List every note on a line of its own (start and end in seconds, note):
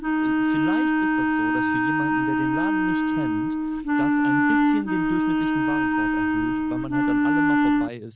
0.00 3.81 D#4
3.84 4.83 D4
4.83 6.86 D#4
6.87 7.88 D4